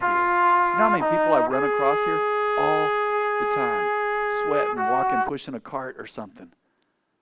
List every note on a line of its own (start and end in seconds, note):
0.01 1.00 F4
1.00 1.50 D#4
1.51 4.77 G#4
4.77 5.27 F#4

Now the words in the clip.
field. You know how many people I run across here? All the time. Sweating, walking, pushing a cart or something.